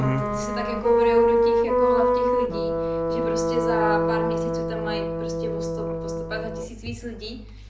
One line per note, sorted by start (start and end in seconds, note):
0.00 0.83 G#3
0.83 1.66 A#3
1.66 2.48 B3
2.48 6.65 E3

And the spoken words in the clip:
a mhm. ty se tak jako vrejou do těch jako hlav těch lidí, že prostě za pár měsíců tam mají prostě po, 100, po 150 tisíc víc lidí